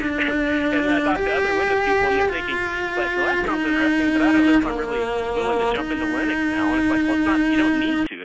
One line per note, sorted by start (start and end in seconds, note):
0.00 1.15 D4
1.15 2.29 G4
2.29 3.44 F4
3.47 4.62 D#4
4.62 5.75 A#3
5.75 8.06 D#4